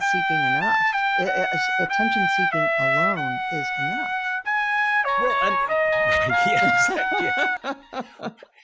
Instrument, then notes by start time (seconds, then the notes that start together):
trumpet
0.00 G5
0.61 A5
0.92 G5
1.25 F#5
1.89 G5
2.51 E5
3.16 F#5
4.44 G#5
5.04 C#5
5.68 D#5
6.29 F5
6.96 F#5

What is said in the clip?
seeking enough, attention seeking alone is enough. Well, um, yes, yeah.